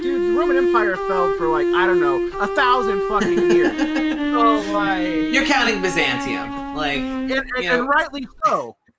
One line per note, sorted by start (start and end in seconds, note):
0.00 0.92 F4
0.95 1.38 G4
1.38 2.30 F4
2.32 3.24 G4
3.24 3.70 F4
3.71 4.16 D#4
4.16 4.62 D4
4.62 5.51 D#4
5.51 6.90 C#4
6.92 7.38 C4